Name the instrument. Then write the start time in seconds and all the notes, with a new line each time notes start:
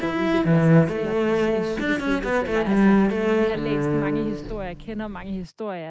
cello
0.00 E4
0.45 E3
0.88 A3
1.79 D4
2.00 C#4
2.23 B3
2.46 A3
2.66 G3
3.10 A3
3.55 D3